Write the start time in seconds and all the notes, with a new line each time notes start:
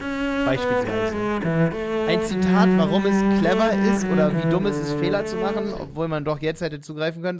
0.00 C#4
0.55 B3
0.89 A3
1.12 G#3
1.43 E3
1.72 A3
2.30 F#3
2.86 G3
3.44 A3
3.71 G3
4.01 F#3
4.32 E3
4.61 D3
5.17 A3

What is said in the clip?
Beispielsweise. Ein Zitat, warum es clever ist oder wie dumm es ist, Fehler zu machen, obwohl man doch jetzt hätte zugreifen können.